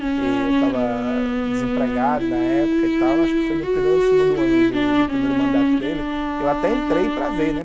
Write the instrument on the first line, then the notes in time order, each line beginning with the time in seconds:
viola
0.00 C#4
0.74 B3
2.19 E4
3.62 F#4
4.36 E4
4.73 D4
5.08 C#4
5.81 D4